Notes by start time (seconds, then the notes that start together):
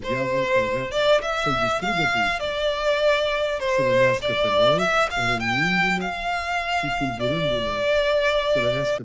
0.03 C5
0.91 D5
1.21 E5
1.81 F5
2.39 D5
3.59 C5
4.21 D5
4.78 E5
5.10 F5
5.39 G5
6.01 F5
7.19 D5